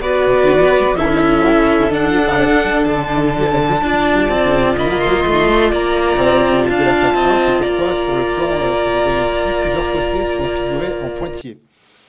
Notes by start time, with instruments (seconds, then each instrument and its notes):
0.00 cello B3, viola F#4, violin B4 D5
0.95 cello C#4, viola E4, violin A4 E5
1.91 cello D4, viola D4, violin F#5
2.84 cello D3, violin A5
3.81 cello D4, viola F4, violin D5
4.28 cello C4
4.77 cello A#3, violin D#5 B5
4.99 violin C6
5.25 cello A3
5.71 cello A#3, violin D5 A#5
6.17 cello C4
6.66 cello D4, violin F5 A5
7.14 cello C4, violin D#5
7.61 cello A#3, violin D5 A#5